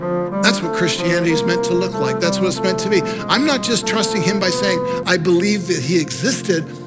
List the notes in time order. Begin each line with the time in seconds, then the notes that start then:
0.00 F3
0.30 G3
0.61 A3
0.96 F3
1.27 A#3
1.91 A3
2.21 G3
2.54 A3
3.17 G#3
3.80 A3
4.42 B3